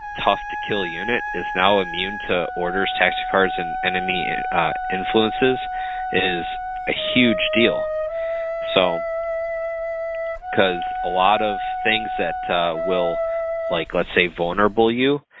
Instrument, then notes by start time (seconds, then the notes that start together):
flute
0.00 G#5
2.32 F#5
6.94 D#5
8.07 E5
10.40 F#5
12.69 E5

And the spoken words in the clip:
tough to kill unit is now immune to orders, tactic cards, and enemy uh, influences is a huge deal. So, because a lot of things that uh, will, like let's say, vulnerable you,